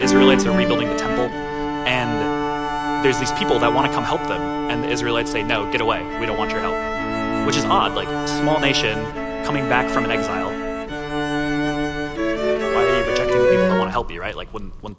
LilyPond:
<<
  \new Staff \with { instrumentName = "violin" } { \time 4/4 \tempo 4 = 138 g'4 d''4 e''4 fis''4~ | fis''1~ | fis''1~ | fis''2 e''2~ |
e''2 fis''2~ | fis''4 e''2.~ | e''4 fis''2. | cis''8 d''8 e''4 d''4 cis''4 | }
  \new Staff \with { instrumentName = "violin" } { \time 4/4 d'4 a'2.~ | a'1~ | a'1~ | a'1~ |
a'1~ | a'1~ | a'1~ | a'4 cis''4. b'4 ais'8 | }
  \new Staff \with { instrumentName = "viola" } { \time 4/4 b4 d'4. cis'8 d'4~ | d'1~ | d'1~ | d'1 |
cis'2 d'2~ | d'4 cis'2.~ | cis'4 d'2. | e'8 fis'8 g'4 fis'2 | }
  \new Staff \with { instrumentName = "cello" } { \time 4/4 g4 fis8 d8 a4 d4~ | d1~ | d1~ | d2 a2 |
a,2 d2~ | d4 a2.~ | a4 d2. | a4. ais8 b8 b,8 fis4 | }
>>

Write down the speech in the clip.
Israelites are rebuilding the temple and there's these people that want to come help them. And the Israelites say, no, get away. We don't want your help. Which is odd. Like, small nation coming back from an exile why are you rejecting the people that want to help you, right? Like, wouldn't, wouldn't